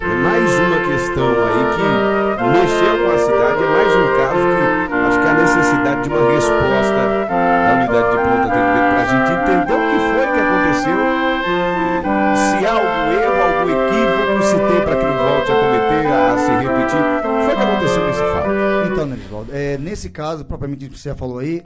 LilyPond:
<<
  \new Staff \with { instrumentName = "flute" } { \time 4/4 \tempo 4 = 101 c''2 d''4 dis''4 | f''8 dis''8 d''4 c''2~ | c''16 ais'2 d''4 e''8.~ | e''16 f''4 d''8 g''8 f''4 e''8 f''16~ |
f''16 g''2. a''8.~ | a''16 g''4 f''4.~ f''16 e''4 | d''4 e''4 fis''4 g''8 fis''8 | e''2 d''2 | }
  \new Staff \with { instrumentName = "oboe" } { \time 4/4 a'2 ais'2 | c''4. ais'4.~ ais'16 a'8.~ | a'16 f'2 ais'4.~ ais'16~ | ais'16 a'4 f'4 g'4.~ g'16~ |
g'16 c''4 d''4 c''4.~ c''16~ | c''16 b'4 c''4 d''8. c''4~ | c''8 b'8 c''2 b'8 a'8 | g'4 c''2 b'4 | }
  \new Staff \with { instrumentName = "clarinet" } { \time 4/4 f'2. g'4 | f'4. g'16 gis'16 g'4~ g'16 f'8 dis'16~ | dis'16 d'2 f'4 g'8.~ | g'16 c'4 ais8 c'8 d'4 c'8 d'16~ |
d'16 e'4 d'4 e'4 f'8 e'16~ | e'16 d'4 a'4 g'4.~ g'16~ | g'2 a'4 d'4 | e'8 d'8 c'8 b8 gis'8 a'8 g'8. fis'16 | }
  \new Staff \with { instrumentName = "bassoon" } { \time 4/4 f2 ais8 a8 g4 | a4 ais4 dis4~ dis16 f8.~ | f16 ais,2 ais8 a8 g8.~ | g16 f4 ais4 b4 c'8.~ |
c'16 a4 b4 c'4 f8.~ | f16 g4 a4 b8. c'4 | g4 c'8 b8 a4 b4 | c'8 b8 a8 g8 f4 g4 | }
>>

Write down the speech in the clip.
Né? Mais uma questão aí que mexeu com a cidade, é mais um caso que acho que há necessidade de uma resposta da unidade de pronto atendimento para a gente entender o que foi que aconteceu. E se há algum erro, algum equívoco, se tem para que não volte a cometer, a, a se repetir. O que foi que aconteceu nesse fato? Então, Nerisvaldo, é, nesse caso, propriamente que você falou aí.